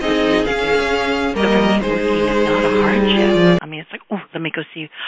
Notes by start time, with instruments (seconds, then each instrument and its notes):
0.00 cello C4, viola D#4, violin G#4 D#5
0.45 viola C#4, cello C#4, violin F5
1.34 cello G3, viola A#3, violin A#4 D#5
1.80 cello G#3, viola D#4, violin G#4 C5
2.69 cello G3
3.14 viola F4, violin D5
3.34 cello F3